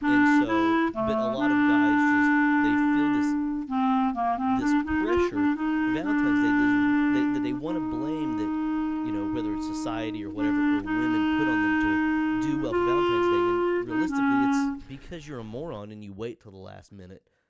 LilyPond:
\new Staff \with { instrumentName = "clarinet" } { \time 4/4 \tempo 4 = 130 d'4 e'4 a4 d'4~ | d'1 | c'4 ais8 c'8 d'8 dis'8 f'8 d'8 | dis'4 d'2.~ |
d'8 dis'2.~ dis'8~ | dis'2~ dis'8 d'4 dis'8~ | dis'2.~ dis'8 f'8~ | f'2 dis'8 cis'4. | }